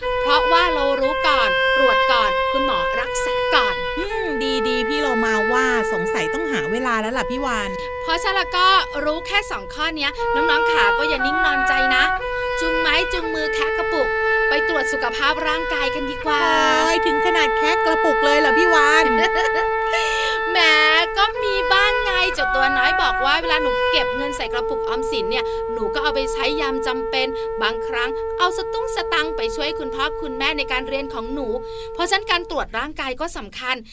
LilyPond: \new Staff \with { instrumentName = "oboe" } { \time 4/4 \tempo 4 = 59 b'4 c''2 b'4 | a'2. b'4~ | b'2 ais'4 fis'4 | b'4 a'2 b'4 |
a'1~ | a'4 b'4 fis'4 b'4 | a'1~ | a'1 | }